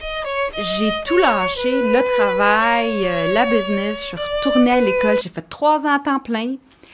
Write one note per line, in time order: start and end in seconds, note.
0.00 0.24 D#5
0.24 0.50 C#5
0.53 1.05 D#5
1.05 1.56 C#5
1.56 2.59 B4
2.59 4.15 C#5
4.16 4.68 D5
4.69 5.21 B4